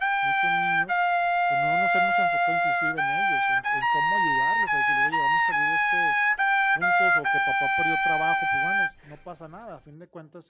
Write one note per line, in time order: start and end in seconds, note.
0.00 0.85 G5
0.88 2.96 F5
2.96 3.60 G5
3.63 3.81 G#5
3.81 4.66 A#5
4.67 5.09 G#5
5.11 5.51 A#5
5.51 6.36 G#5
6.37 6.79 G5
6.80 7.23 F5
7.23 8.94 G5